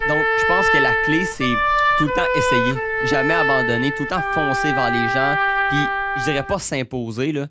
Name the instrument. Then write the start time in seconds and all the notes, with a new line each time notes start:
oboe
0.00 A4
1.40 D5
2.06 B4
2.74 A4
4.14 G4